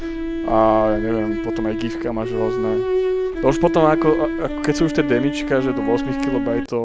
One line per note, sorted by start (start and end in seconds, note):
0.00 2.22 E4
2.22 3.33 F#4
3.34 4.45 E4
4.46 5.56 D4
5.56 6.66 C#4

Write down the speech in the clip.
a ja neviem, potom aj gifka máš rôzne. To už potom, ako, a- ako keď sú už tie demička, že do 8 KB